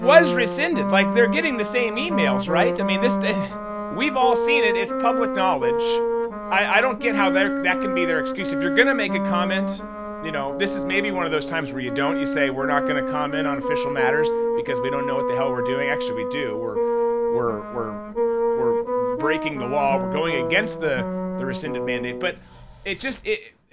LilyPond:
\new Staff \with { instrumentName = "bassoon" } { \time 4/4 \tempo 4 = 86 f4 g4 gis4 g8 f8 | g4 gis4 ais4 c'4 | ais4 gis4 cis'4 c'4 | cis'4 g4 gis4 cis4~ |
cis4 cis'4 c'4 cis'8 b8 | ais4 b2. | ais4 gis4 ais4 b8 dis'8 | gis8 fis8 e4 fis4 b,4 | }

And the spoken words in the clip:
was rescinded. Like they're getting the same emails, right? I mean, this we've all seen it. It's public knowledge. I, I don't get how that that can be their excuse. If you're gonna make a comment, you know, this is maybe one of those times where you don't. You say we're not gonna comment on official matters because we don't know what the hell we're doing. Actually, we do. We're we're we're we're breaking the law. We're going against the the rescinded mandate. But it just it